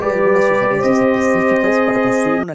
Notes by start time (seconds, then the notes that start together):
0.00 G3 G4 B4 D5
0.77 C4 C5 D#5
1.62 G#4